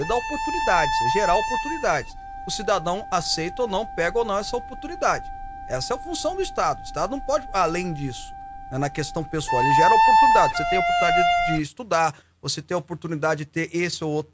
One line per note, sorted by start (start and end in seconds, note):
0.00 2.09 A5
2.09 9.46 G5
9.47 10.52 A5
10.53 11.58 F5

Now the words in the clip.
É dar oportunidades, é gerar oportunidades. O cidadão aceita ou não, pega ou não essa oportunidade. Essa é a função do Estado. O Estado não pode, além disso, né, na questão pessoal, ele gera oportunidade. Você tem a oportunidade de estudar, você tem a oportunidade de ter esse ou outro